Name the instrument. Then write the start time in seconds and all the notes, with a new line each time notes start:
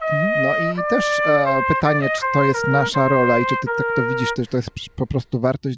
trumpet
0.00 D#5
0.76 D5
1.45 C5
1.84 D5
2.01 D#5
2.21 C5
2.53 A#4
2.93 C5
3.66 A#4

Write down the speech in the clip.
Mhm. No i też e, pytanie, czy to jest nasza rola i czy ty tak to widzisz, że to jest po prostu wartość